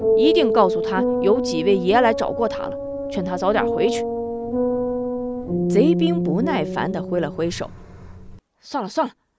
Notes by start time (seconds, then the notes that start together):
0.00 A3
0.95 B3
1.90 C#4
3.57 A#3
4.51 B3
5.48 F3
6.40 F#3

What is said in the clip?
一定告诉她有几位爷来找过她了，劝她早点回去。贼兵不耐烦的挥了挥手：“算了算了，